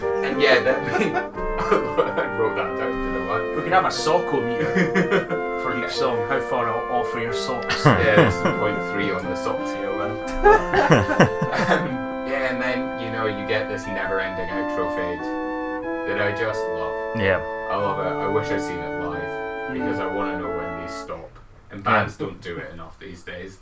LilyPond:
<<
  \new Staff \with { instrumentName = "trumpet" } { \time 4/4 \tempo 4 = 91 d''2 c''4 ais'4 | dis''2 d''4. dis''8 | f''4 d''2 e''4 | f''2 g''2 |
a''2 g''2~ | g''4 a''2. | gis''4 a''2 fis''4~ | fis''4 g''4 fis''4 e''4 | }
  \new Staff \with { instrumentName = "horn" } { \time 4/4 g'2 a'4 g'4~ | g'4 f'2.~ | f'2 ais'2 | a'2 c''2~ |
c''1~ | c''4 e''4 d''4 b'4~ | b'4 cis''2 a'4~ | a'1 | }
  \new Staff \with { instrumentName = "trombone" } { \time 4/4 ais8 c'8 d'4 dis'8 d'4. | c'2 ais2 | c'4 ais4 f'4 g'4 | c'2 e'8 f'8 g'8 e'8 |
f'2 e'2~ | e'2 f'4 fis'4 | e'2. d'4~ | d'4 e'4 d'4 cis'4 | }
  \new Staff \with { instrumentName = "tuba" } { \time 4/4 g8 a8 ais4 fis4 g4 | c'4 a4 ais2 | a4 ais4. a8 g4 | f2 c'8 d'8 e'8 c'8 |
f8 g8 a8 f8 c'2~ | c'4 cis'4 d'4 dis'4 | e'4 a2 d4 | d'4 cis'4 d'4 a4 | }
>>